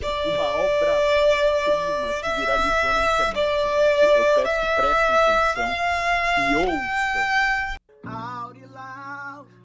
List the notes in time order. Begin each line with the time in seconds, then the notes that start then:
0.02 D5
2.22 E5
3.34 D5
4.44 E5
5.55 F5
6.66 G5